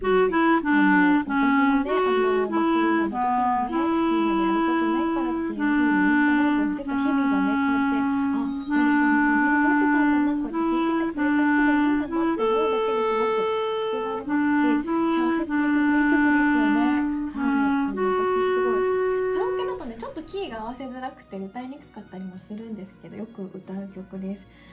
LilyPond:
\new Staff \with { instrumentName = "clarinet" } { \time 4/4 \tempo 4 = 97 fis'8 e'8 d'4 cis'4 fis'4 | e'4 b4 e'2~ | e'4 d'2 cis'4~ | cis'2 d'2~ |
d'4 e'4 d'4. e'8 | a'2. d'4 | e'4 d'2. | cis'4 fis'2. | }